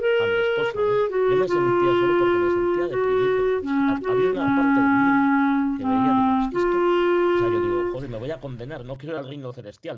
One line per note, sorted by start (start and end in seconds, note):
0.00 0.72 A#4
0.74 1.09 G#4
1.09 1.45 F#4
1.47 2.89 F4
2.89 3.61 F#4
3.61 3.98 C#4
4.01 4.34 F#4
4.34 5.79 C#4
5.79 6.51 C4
6.51 7.96 F4